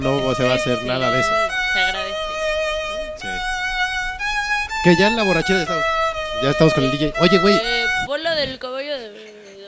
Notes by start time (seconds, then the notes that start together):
0.01 D#5
1.00 E5
1.49 F#5
1.94 D#5
3.20 F#5
4.18 G#5
4.69 A5
5.18 G#5
5.41 F#5
5.66 E5
6.13 D#5
7.14 E5
7.63 F#5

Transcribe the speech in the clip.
no Es se va a hacer nada de eso. Se agradece. Sí. Que ya en la borrachera ya estamos, ya estamos con el DJ. Oye, güey, Eh, ponla del caballo de.